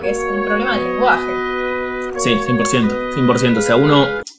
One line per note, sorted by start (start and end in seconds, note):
0.00 0.71 A#3
0.00 3.53 F#4
0.00 1.05 C#5
0.00 0.71 C#5
0.71 2.13 B3
0.71 2.13 D#5
1.05 2.11 B4
2.13 2.84 A#3
2.13 2.82 C#5
2.82 3.51 B3
2.82 4.23 B4
2.82 3.52 D#5
3.51 4.21 G#3
3.51 4.23 G#4
3.51 4.23 F5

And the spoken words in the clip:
que es un problema del lenguaje. Sí, 100%. 100%. O sea, uno